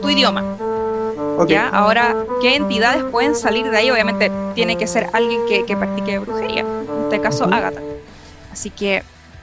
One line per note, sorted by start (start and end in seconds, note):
0.00 0.57 G3
0.57 1.14 A3
1.14 1.70 D3
1.70 1.97 G3
1.97 2.25 A3
2.26 2.55 B3
2.57 2.84 G3
2.84 3.11 C4
3.11 3.40 A#3
3.40 3.97 A3
3.99 4.56 G3
4.56 5.13 F3
5.13 5.67 A#3
5.67 6.24 G3
6.27 6.84 A3
6.85 8.00 D3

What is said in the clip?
tu idioma, Ok. ¿ya? Ahora, ¿qué entidades pueden salir de ahí? Obviamente tiene que ser alguien que, que practique brujería, en este caso. Agatha. Así que